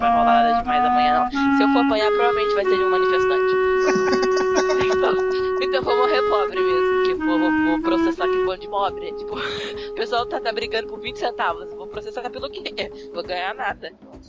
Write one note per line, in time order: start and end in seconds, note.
0.00 0.64 A#3
0.64 1.30 B3
1.32 1.96 C#4
1.96 2.61 G#4
2.61 5.85 F#4
5.85 6.50 G#4
6.53 7.17 F#4
7.17 7.80 D#4
7.80 8.13 E4
8.17 8.49 F#4
8.49 13.71 G#4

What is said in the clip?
vai rolar nada demais amanhã, não. Se eu for apanhar, provavelmente vai ser de um manifestante. então, então eu vou morrer pobre mesmo, que eu vou, vou- vou processar aquele bando de pobre. Tipo, o pessoal tá, tá brigando por 20 centavos, vou processar pelo quê? Vou ganhar nada.